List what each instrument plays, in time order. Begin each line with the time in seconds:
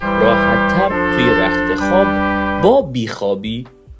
0.00 bassoon E3, clarinet G3, oboe G4, flute C5
0.88 bassoon F3, clarinet D4, oboe A4
1.78 bassoon G3, oboe G4, flute B4